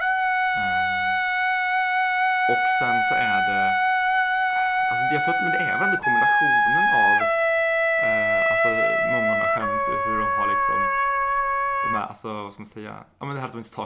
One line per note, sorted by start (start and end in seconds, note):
0.00 6.00 F#5
6.02 7.19 G#5
7.19 9.59 E5
9.61 12.01 C#5